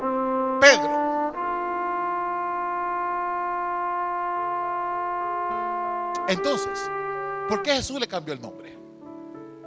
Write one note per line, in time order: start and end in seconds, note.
0.00 0.66 C4
0.66 1.33 D4
1.33 6.33 F4
6.35 7.66 G4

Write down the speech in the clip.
Pedro. Entonces, ¿por qué Jesús le cambió el nombre?